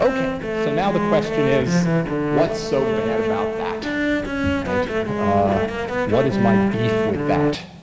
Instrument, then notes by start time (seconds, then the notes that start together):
cello
0.00 C4
0.42 A3
0.84 G#3
1.24 A3
1.66 F3
1.84 E3
2.09 D3
2.47 A3
3.82 D4
4.25 C#4
4.66 B3
4.88 A3
5.05 G#3
5.53 A3
5.68 A#3
5.88 B3
6.11 A3
6.30 G3
6.72 A3
7.14 D3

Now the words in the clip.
okay. So now the question is, what's so bad about that? Right? Uh, what is my beef with that,